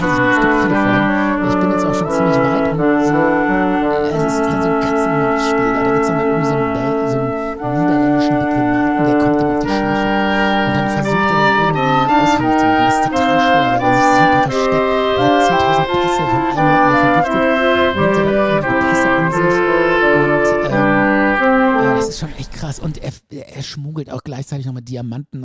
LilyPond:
<<
  \new Staff \with { instrumentName = "flute" } { \time 4/4 \tempo 4 = 87 b'4. cis''8 d''4 e''4 | fis''2 e''2~ | e''2. fis''4~ | fis''2 g''2 |
ais''4 a''4 g''4 f''4 | g''4 dis''4 f''8 g''8 a''4 | g''8 f''8 e''4 d''4 c''4~ | c''4 d''4 b'4 c''4 | }
  \new Staff \with { instrumentName = "oboe" } { \time 4/4 fis'4 g'4 a'2~ | a'1~ | a'1~ | a'2 ais'2 |
d''4 dis''8 f''8 ais'4 c''4 | d''4 c''2. | d''4 c''4. b'8 g'4 | a'2 g'2 | }
  \new Staff \with { instrumentName = "clarinet" } { \time 4/4 d'2. cis'4 | d'2 cis'2~ | cis'2. d'4~ | d'1 |
g'4. dis'2~ dis'8 | d'4 g'2 f'8 e'8 | d'4 e'8 f'8 g'4 e'4 | f'2 d'4 c'4 | }
  \new Staff \with { instrumentName = "bassoon" } { \time 4/4 b8 a8 g4 fis4 e4 | d8 e8 fis8 d8 a2~ | a2. d'4~ | d'4 d4 g2~ |
g4 c'8 d'8 dis'4 c'4 | b4 c'4 d'8 e'8 f'4 | b4 c'4 g4 c4 | f8 e8 d4 g4 c'8 a8 | }
>>